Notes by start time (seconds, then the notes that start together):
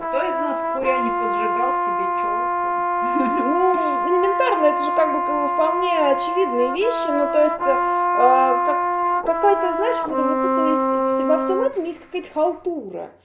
0.00 E4
0.83 F4
6.80 E4
7.59 F4
9.25 E4
10.08 C4